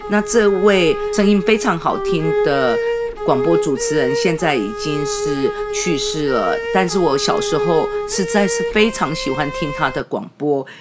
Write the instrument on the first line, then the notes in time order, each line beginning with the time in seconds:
viola
0.00 G#4
1.89 G4
2.19 G#4
2.50 A#4
3.16 G#4
3.76 A#4
4.38 G#4
6.26 A#4
6.88 G#4
8.12 A#4
8.75 C5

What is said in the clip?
那这位声音非常好听的。广播主持人现在已经是去世了，但是我小时候实在是非常喜欢听他的广播。